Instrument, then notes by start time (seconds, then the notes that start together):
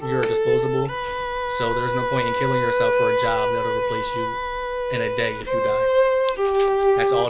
violin
0.00 A4
0.88 B4
5.45 C5
6.36 G4